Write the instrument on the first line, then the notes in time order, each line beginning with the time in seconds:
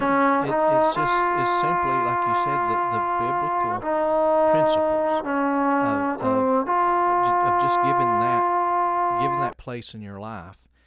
trombone
0.00 C#4
0.47 D#4
0.95 F4
3.81 D#4
5.24 C#4
6.21 C4
6.65 F4